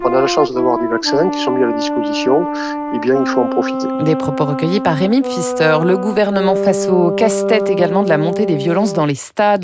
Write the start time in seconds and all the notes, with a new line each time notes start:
0.00 F4
0.51 E4
1.02 D4
3.08 C4
5.19 B3
6.21 G3